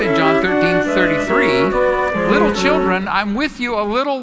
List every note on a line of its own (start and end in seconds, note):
0.00 0.44 C#4
0.00 0.42 E4
0.00 0.21 A4
0.00 0.43 E5
0.21 0.42 G4
0.43 1.28 D4
0.43 0.85 D4
0.43 0.84 F#4
0.43 0.85 F#5
0.84 1.27 G#3
0.84 1.26 B4
0.84 1.71 E5
1.26 1.69 A#3
1.26 1.71 C#4
1.26 2.11 F#4
1.71 2.12 B3
1.71 2.13 B3
1.71 2.33 D5
2.11 2.55 F3
2.11 2.54 G#3
2.11 2.53 G#4
2.33 2.54 B4
2.54 2.98 F#3
2.54 2.96 C#4
2.54 2.97 F#4
2.54 2.96 A4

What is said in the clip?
in John 13 33, Little children, I'm with you a little